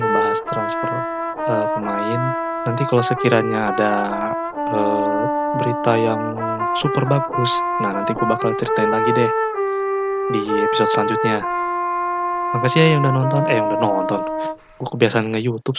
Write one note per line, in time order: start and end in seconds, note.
0.00 0.42 A4
0.46 1.37 E4
1.37 1.82 D#4
1.82 2.96 E4
2.96 3.17 F#4
3.17 3.62 G4
3.65 4.09 F#4
4.09 4.54 E4
4.54 6.36 D4
6.38 6.59 E4
6.59 6.82 F4
6.83 7.06 G4
7.06 7.29 E4
7.32 7.93 F4
7.93 8.15 E4
8.18 8.39 F4
8.39 8.61 G4
8.66 9.54 A4
9.54 10.45 G4
10.47 11.38 A4
11.41 13.20 F4
13.20 14.57 D#4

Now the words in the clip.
ngebahas transfer uh, pemain nanti kalau sekiranya ada uh, berita yang super bagus. Nah, nanti gue bakal ceritain lagi deh di episode selanjutnya. Makasih ya yang udah nonton, eh yang udah nonton. Gue kebiasaan nge-YouTube